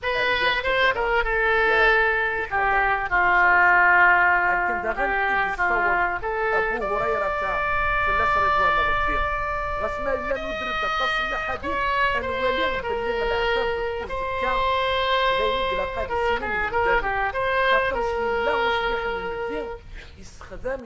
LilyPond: \new Staff \with { instrumentName = "oboe" } { \time 4/4 \tempo 4 = 97 b'4 c''8 ais'8 a'2 | g'4 f'2. | g'4 f'4 a'4 d''4~ | d''1~ |
d''8. dis''2 cis''4 c''16~ | c''8. ais'2 c''4~ c''16~ | c''2 ais'8 gis'8 ais'8 g'8 | c''4 ais'2. | }